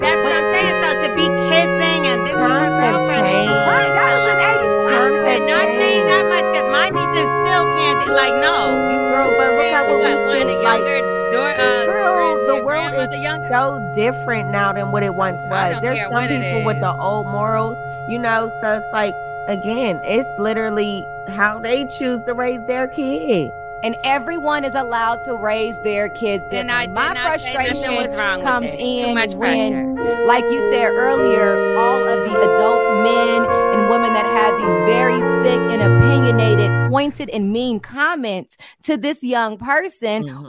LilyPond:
<<
  \new Staff \with { instrumentName = "trumpet" } { \time 4/4 \tempo 4 = 52 dis''4 cis''4 fis''4 f''4 | dis''2 cis''4 f''4~ | f''4 dis''2 f''4~ | f''1~ |
f''1~ | f''1~ | f''2. dis''4 | f''4 cis''4 c''8 ais'4. | }
  \new Staff \with { instrumentName = "horn" } { \time 4/4 c''4 cis''4. c''8 cis''4~ | cis''4 c''4 gis'4 cis''4~ | cis''2 c''4 cis''4~ | cis''1~ |
cis''1~ | cis''1~ | cis''1 | c''4. ais'8 a'4 f'4 | }
  \new Staff \with { instrumentName = "trombone" } { \time 4/4 gis'2 fis'4 gis'4~ | gis'8 dis'8 gis'8 fis'8 f'4 gis'4 | ais'2 gis'2~ | gis'1~ |
gis'1~ | gis'1~ | gis'2 ais'2 | f'2 dis'8 cis'4. | }
  \new Staff \with { instrumentName = "tuba" } { \time 4/4 gis8 fis8 f4 dis4 cis4 | gis2 cis4 cis'8 c'8 | ais8 gis8 fis4 gis4 cis4~ | cis1~ |
cis1~ | cis1 | cis'4. c'8 ais8 gis8 g4 | a4 ais4 f4 ais,4 | }
>>